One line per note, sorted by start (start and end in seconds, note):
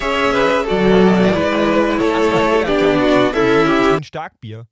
0.00 0.67 C#4
0.00 0.66 G#4
0.00 0.32 C#5
0.00 0.65 E5
0.32 0.63 B4
0.63 1.32 F#4
0.63 1.30 A4
0.63 1.98 D5
0.70 1.34 F#3
1.32 2.00 G#3
1.32 2.66 E4
1.32 1.99 B4
1.98 2.68 A3
1.98 2.65 A4
1.98 2.65 C#5
2.65 3.33 B3
2.65 3.33 D4
2.65 2.98 G4
2.65 3.32 D5
3.00 3.33 F#4
3.32 3.99 C#4
3.32 3.99 E4
3.32 3.66 A4
3.32 3.99 E5
3.66 3.99 G4